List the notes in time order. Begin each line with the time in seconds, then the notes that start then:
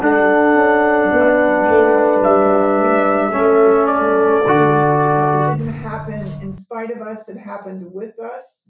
0.00 D4 A4 F#5
0.54 C#4
1.11 B3 B4
1.68 A3
2.23 G3 E5
3.31 A3 C#4 A4
3.86 D5
4.46 D3 F#4